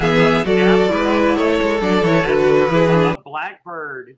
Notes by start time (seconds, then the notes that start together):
0.00 E3 B3 G#4 E5
0.44 F#3 F#4 A4 D5
0.88 G#3 E4 B4
1.35 A3 A4 C#5
1.61 G#3
1.80 F#3 D4 D5
2.02 E3 E4 C#5
2.24 D3 F#4 B4
2.68 E3 E4 G#4
2.92 D4